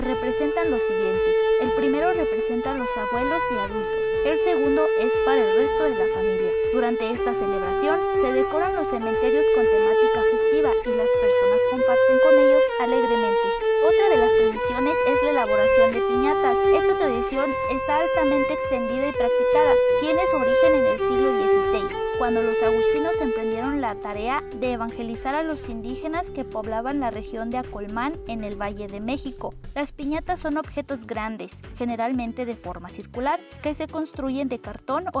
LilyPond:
\new Staff \with { instrumentName = "violin" } { \time 4/4 \tempo 4 = 65 a'2. b'4 | a'2.~ a'8. g'16~ | g'4.~ g'16 a'2 b'16~ | b'8. c''4 ais'4 a'4 b'16~ |
b'8. c''8 g'4. c''4~ c''16~ | c''8. b'4 c''4 g'4 a'16~ | a'4.~ a'16 g'2~ g'16~ | g'1 | }